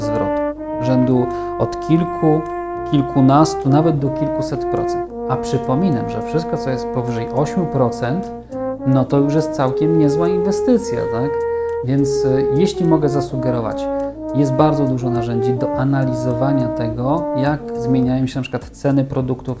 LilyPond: \new Staff \with { instrumentName = "horn" } { \time 4/4 \tempo 4 = 106 d'4 dis'4 f'2~ | f'2 g'8 f'8 dis'4 | f'4 ais2.~ | ais2. c'8 cis'8 |
dis'4 gis'2 ais'4~ | ais'4 gis'4. fis'8 f'8 dis'8 | cis'4 dis'4. f'8 g'8 d'8 | dis'2 d'4 ais4 | }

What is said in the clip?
zwrotu, rzędu od kilku, kilkunastu, nawet do kilkuset procent. A przypominam, że wszystko, co jest powyżej 8%, no to już jest całkiem niezła inwestycja, tak? Więc y, jeśli mogę zasugerować, jest bardzo dużo narzędzi do analizowania tego, jak zmieniają się na przykład ceny produktów